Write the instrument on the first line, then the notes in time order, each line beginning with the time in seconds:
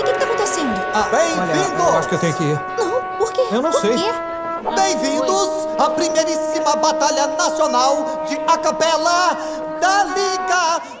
trombone
0.01 F#4
3.63 E4
4.68 D#4
10.07 F#4